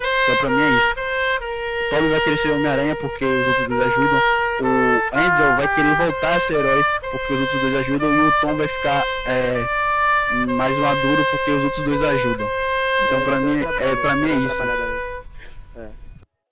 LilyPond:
\new Staff \with { instrumentName = "oboe" } { \time 4/4 \tempo 4 = 126 c''4 ais'4 c''4 ais'4~ | ais'2~ ais'8. c''4 ais'16~ | ais'4.~ ais'16 a'4 f'4 g'16~ | g'8. c''4 d''4 c''4~ c''16~ |
c''8. d''4 c''2~ c''16 | d''2 c''2~ | c''4 b'4 c''2~ | c''8 b'8 cis''4 b'2 | }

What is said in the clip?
Então, pra mim é isso. O Toby vai ser Homem-Aranha porque os outros dois ajudam o Andrew vai querer voltar a ser herói porque os outros dois ajudam e o Tom vai ficar é, mais maduro porque os outros dois ajudam. Então é, para mim é para mim é isso. É.